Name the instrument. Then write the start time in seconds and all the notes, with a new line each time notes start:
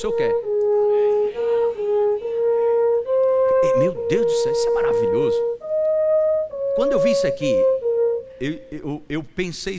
horn
0.00 A#4
0.43 G#4
1.34 A#4
1.75 G#4
2.21 A#4
3.05 C5
3.95 A#4
5.60 D#5
6.50 C#5
7.40 C5
7.81 A#4